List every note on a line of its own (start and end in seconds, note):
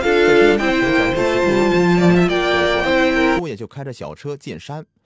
0.00 0.60 D4
0.00 0.58 F4
0.00 0.60 A4
0.00 0.57 F5
0.58 0.82 C4
0.58 1.14 E4
0.58 1.97 C5
0.58 1.14 G5
0.82 1.11 A#3
1.14 1.43 A3
1.14 2.84 F4
1.14 2.29 A5
1.43 1.72 G3
1.74 2.29 F3
1.97 2.11 D5
2.15 2.28 E5
2.28 2.84 A#3
2.28 2.84 D5
2.28 3.39 G5
2.84 3.39 C4
2.84 3.39 E4
2.84 3.13 C5
3.14 3.39 A#4